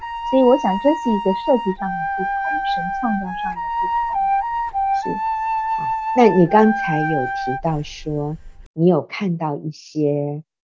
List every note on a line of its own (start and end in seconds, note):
0.00 1.76 A#5
1.77 3.24 G5
3.24 3.53 G#5
3.55 4.14 A#5
4.14 4.41 G5
4.41 4.70 A#5
4.72 5.01 G5
5.01 6.47 A5
6.47 7.65 G5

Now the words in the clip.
所以我想这是一个设计上的不同，神创造上的不同。是。好，那你刚才有提到说，你有看到一些。